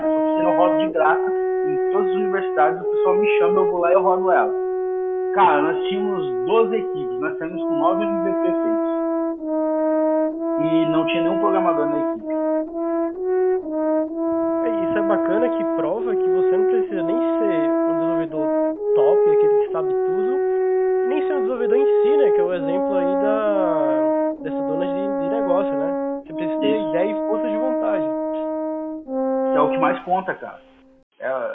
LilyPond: \new Staff \with { instrumentName = "horn" } { \time 4/4 \tempo 4 = 64 dis'4 fis'2 gis'4 | fis'1 | e'2 dis'4 e'4~ | e'4 dis'8 e'8 fis'8 dis'8 e'4~ |
e'4 fis'4 e'4. dis'8 | gis'4 fis'2 gis'4 | cis'4 dis'4 cis'2 | dis'2. c'4 | }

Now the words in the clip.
Essa oficina eu rodo de graça em todas as universidades, o pessoal me chama, eu vou lá e eu rodo ela. Cara, nós tínhamos 12 equipes, nós saímos com 9 MVP feitos. E não tinha nenhum programador na equipe. É, isso é bacana que prova que você não precisa nem ser um desenvolvedor top, aquele que sabe tudo, e nem ser um desenvolvedor em si, né? Que é o exemplo aí da dessa dona de, de negócio, né? Você precisa ter isso. ideia e força de vontade. Que é o que mais conta, cara. É,